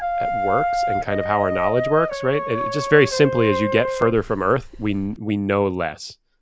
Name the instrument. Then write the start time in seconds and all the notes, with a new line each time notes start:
flute
0.00 F5
1.06 D#5
2.09 C#5
3.11 C5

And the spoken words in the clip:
Uh, works and kind of how our knowledge works, right? It, it just very simply, as you get further from Earth, we we know less,